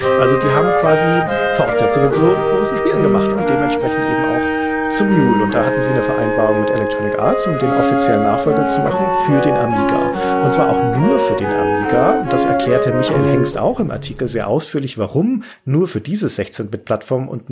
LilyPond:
<<
  \new Staff \with { instrumentName = "flute" } { \time 4/4 \tempo 4 = 142 dis''4. f''8 g''4 f''4~ | f''4 dis''2. | f''4 g''2. | ais''4 gis''2.~ |
gis''4 dis''4 f''2 | fis''4 a''4 gis''2 | fis''2 ais''4 gis''4 | fis''4 f''4 dis''4 cis''4 | }
  \new Staff \with { instrumentName = "horn" } { \time 4/4 c''4. d''8 dis''2 | d''4 ais'2.~ | ais'1~ | ais'4 c''2.~ |
c''2 cis''2~ | cis''2 d''4 cis''8 b'8 | ais'2 cis''4 gis'4 | a'4 gis'8 cis''4 c''8 gis'4 | }
  \new Staff \with { instrumentName = "clarinet" } { \time 4/4 g'4 gis'4 ais'4 c''4 | ais'8 gis'8 g'2. | d'4 dis'2.~ | dis'1~ |
dis'4 gis'2. | cis'4 fis'2 f'4 | cis'2 fis'4 dis'4~ | dis'4 f'8. fis'16 gis'8 dis'8 f'4 | }
  \new Staff \with { instrumentName = "double bass" } { \time 4/4 c'4 gis4 dis'4 gis4 | ais4 dis2 g4 | ais4 dis'2. | g4 gis2.~ |
gis2 cis'2 | a8 gis8 fis4 b4 cis'4 | fis2 ais4 b4 | c'4 cis'4 gis4 cis4 | }
>>